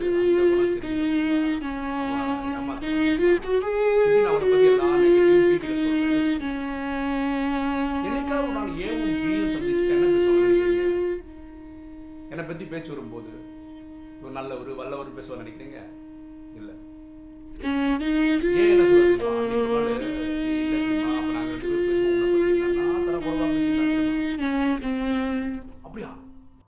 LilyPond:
\new Staff \with { instrumentName = "viola" } { \time 4/4 \tempo 4 = 75 f'4 dis'4 cis'4. dis'8 | f'16 fis'16 gis'4 fis'8 f'4 dis'4 | cis'2. dis'4 | f'2 dis'2~ |
dis'1~ | dis'2 cis'8 dis'8 f'4 | ais4 dis'2 f'4~ | f'4 dis'4. cis'8 c'4 | }